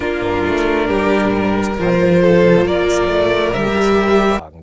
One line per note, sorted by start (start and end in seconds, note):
0.00 0.43 A#3
0.00 1.75 D4
0.00 0.87 F4
0.00 1.75 A#4
0.46 0.89 A3
0.87 1.77 G3
0.87 1.31 G4
1.35 2.22 A#4
1.78 2.65 F3
1.78 3.54 F4
1.78 2.67 C5
2.22 2.65 A4
2.65 3.08 A#3
2.65 4.40 A#4
2.65 3.53 D5
3.08 3.52 A3
3.53 4.40 G3
3.53 4.40 G4
3.53 4.40 E5